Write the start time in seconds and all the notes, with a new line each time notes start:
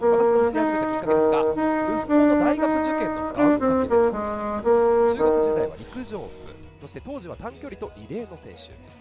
0.00 A#3
0.52 D#4
1.05 D#3
1.55 D#4
2.07 D4
2.56 D#4
3.37 D4
3.59 C4
3.89 A#3
4.11 G#3
4.63 A#3
5.17 D#3